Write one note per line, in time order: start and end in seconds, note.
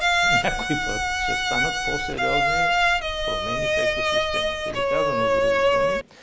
0.00 0.43 F5
0.43 2.14 F#5
2.17 3.01 F5
3.01 4.72 D#5
4.74 6.01 C#5